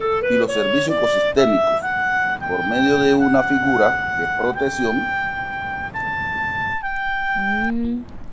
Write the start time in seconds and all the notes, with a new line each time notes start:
0.00 A4
0.22 B4
0.47 C#5
0.88 D5
1.36 E5
1.81 F#5
2.39 G5
3.19 F#5
4.54 G5
5.93 A5
6.82 G5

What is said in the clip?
y los servicios ecosistémicos por medio de una figura de protección. Mm,